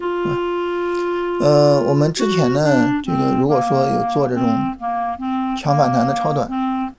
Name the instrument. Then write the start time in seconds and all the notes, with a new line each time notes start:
clarinet
0.00 F4
2.16 F#4
2.60 D4
3.03 C4
3.46 A#3
4.32 C4
4.79 A#3
5.17 C4
5.64 A#3
6.47 C4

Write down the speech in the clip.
是吧？呃，我们之前呢，这个如果说有做这种强反弹的超短，